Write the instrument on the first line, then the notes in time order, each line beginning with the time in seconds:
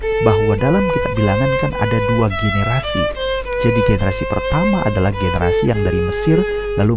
violin
0.01 A4
0.58 B4
1.14 C5
1.70 B4
2.30 E5
2.83 D5
3.15 C5
3.44 B4
3.97 C5
5.13 B4
5.39 A4
5.73 G#4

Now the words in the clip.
bahwa dalam kitab Bilangan kan ada dua generasi jadi generasi pertama adalah generasi yang dari Mesir lalu